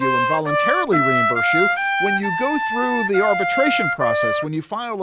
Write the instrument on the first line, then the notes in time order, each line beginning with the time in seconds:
trumpet
0.00 C5
0.45 D5
0.91 E5
1.35 F5
1.76 G5
2.23 A5
3.12 F5
3.99 D5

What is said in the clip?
you and voluntarily reimburse you, when you go through the arbitration process, when you file